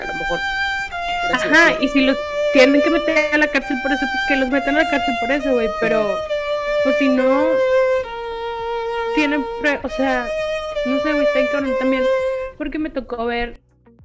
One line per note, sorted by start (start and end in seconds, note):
0.00 0.90 G5
0.91 1.35 F5
1.35 1.79 D#5
1.79 3.58 D5
3.61 4.50 G5
4.51 5.39 F5
5.39 6.28 D#5
6.28 7.17 D5
7.17 8.03 C5
8.03 9.82 A#4
9.88 10.74 D#5
10.74 11.64 D5
11.64 12.53 C5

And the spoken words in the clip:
a lo mejor. Ajá, y si los tienen que meter a la cárcel por eso, pues que los metan a la cárcel por eso, güey, pero pues si no tienen, o sea, no sé, güey, está en cabrón también, porque me tocó ver